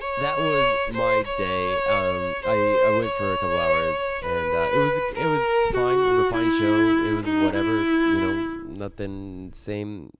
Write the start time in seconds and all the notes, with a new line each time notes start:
0.00 C#5
0.94 C5
1.24 C#5
2.42 C5
3.02 C#5
4.22 B4
5.15 A#4
5.73 F#4
6.33 E4
7.24 D#4
7.53 E4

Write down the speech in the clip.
that was my day. Um, I I went for a couple hours and uh, it was it was fine. It was a fine show. It was whatever you know, nothing same.